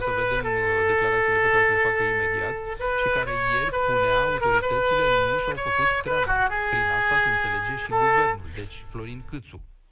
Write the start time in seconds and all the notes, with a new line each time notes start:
0.00 B4
0.43 A4
2.79 B4
3.26 C#5
3.71 B4
4.40 A#4
4.61 B4
5.56 C#5
6.05 B4
6.27 F#4
6.49 G#4
7.90 A4